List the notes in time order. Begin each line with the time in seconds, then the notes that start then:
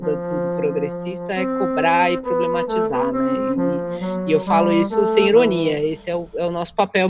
0.00 F3
1.33 C4
2.22 B3
2.67 A3
2.91 B3
3.11 C4
3.56 F3
3.99 F#3
4.45 G3
4.89 A3
5.31 E3